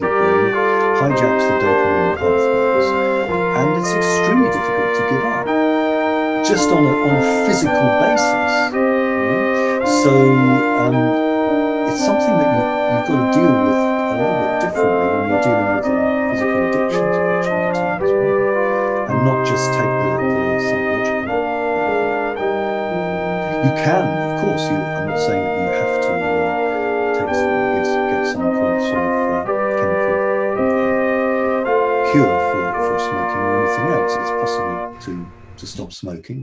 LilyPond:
<<
  \new Staff \with { instrumentName = "trumpet" } { \time 4/4 \tempo 4 = 55 d''4 c''4 f''4. dis''8 | d''4 g''4 f''4 g''8 f''8 | dis''4 f''4 g''2~ | g''4. f''4 dis''4 d''8 |
dis''16 f''16 d''4 c''4 dis''4 f''8~ | f''8 g''2~ g''8 f''4~ | f''4 g''4 dis''4 d''4 | dis''4 f''4 d''2 | }
  \new Staff \with { instrumentName = "horn" } { \time 4/4 ais'8 a'8 g'4 c''4 ais'8 a'8 | ais'2 a'4 d''4 | c''4. ais'4. d''4 | dis''2 d''4 c''4~ |
c''8 b'4 g'2 ais'8~ | ais'2.~ ais'8 c''8 | ais'8 gis'8 g'4 c''4 b'4 | c''2 ais'2 | }
  \new Staff \with { instrumentName = "trombone" } { \time 4/4 g'8 f'8 dis'8 d'8 c'4 f'4~ | f'4 dis'4 f'8 dis'8 d'4 | g'4 f'4 dis'4 d'4 | c'4 d'8 c'8 d'8 dis'8 g'8 gis'8 |
d'8 g'8 f'8 dis'2 d'8~ | d'8 dis'2.~ dis'8 | d'2 dis'8 f'8 g'4~ | g'4 f'2. | }
  \new Staff \with { instrumentName = "tuba" } { \time 4/4 g4 c'8 ais8 a8 g8 f4 | ais4 dis'4 d'8 c'8 b4 | c'4 d'4 dis'8 d'8 c'8 b8 | c'4 ais8 a8 b8 c'4 f8~ |
f8 g4 c4 c'4 ais8 | gis8 g8 f8 dis4. ais4~ | ais4 b4 c'4 g4 | c'4 a4 ais2 | }
>>